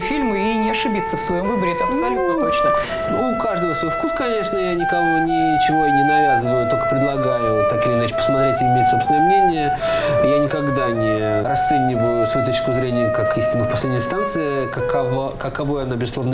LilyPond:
\new Staff \with { instrumentName = "flute" } { \time 4/4 \tempo 4 = 126 a'2. b'4~ | b'8 c''8 d''4 e''2~ | e''2 g''4 fis''4 | g''4. e''4. d''4~ |
d''4 e''4 fis''4 g''4 | fis''8 e''8 d''4 cis''4 dis''8 e''8 | fis''4 e''2 dis''4~ | dis''4 cis''2 b'4 | }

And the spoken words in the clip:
фильмы и не ошибиться в своем выборе. Это абсолютно Ну, точно. Ну, у каждого свой вкус, конечно. Я никого ничего и не навязываю, только предлагаю так или иначе посмотреть и иметь собственное мнение. Я никогда не расцениваю свою точку зрения как истину в последней инстанции, каково, каковой она, безусловно,